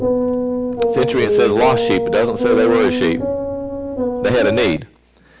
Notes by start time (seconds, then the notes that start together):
0.00 B3
0.77 A#3
1.17 G#3
1.58 A#3
2.39 B3
3.19 C#4
3.96 B3
4.39 C#4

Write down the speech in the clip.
Interesting, it says lost sheep. It doesn't say they were a sheep. They had a need.